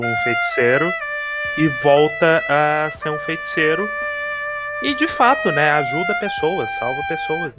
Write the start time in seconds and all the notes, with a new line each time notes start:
0.01 F5
0.50 E5
1.00 D5
1.96 E5
3.01 D5
5.22 D#5
5.71 F5
6.24 G5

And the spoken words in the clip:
um feiticeiro e volta a ser um feiticeiro e de fato, né, ajuda pessoas, salva pessoas